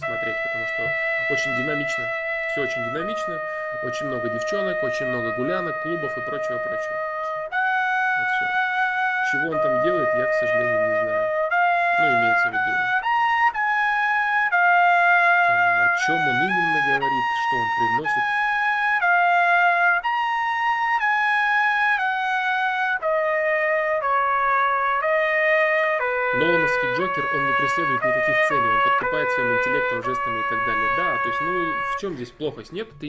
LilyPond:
\new Staff \with { instrumentName = "trumpet" } { \time 4/4 \tempo 4 = 60 e''2. dis''4~ | dis''2.~ dis''8 fis''8~ | fis''4. dis''2 f''8~ | f''8 fis''8 ais''8 gis''4 f''4. |
fis''8 gis''8 ais''4 gis''4 f''4 | ais''4 gis''4 fis''4 dis''4 | cis''4 dis''4 b'4 cis''4 | dis''8 cis''8 b'4 cis''2 | }